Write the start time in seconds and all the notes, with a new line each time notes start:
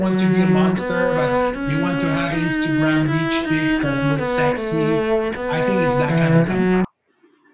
0.00 F#3
0.78 B3
1.54 C#4
2.30 D#4
3.07 E4
3.44 D#4
3.83 C#4
4.18 B3
4.56 A3
5.35 B3
6.08 E3
6.48 F#3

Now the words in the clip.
want to be a monster, but they want to have Instagram beach pic that looks sexy I think it's that kind of compound.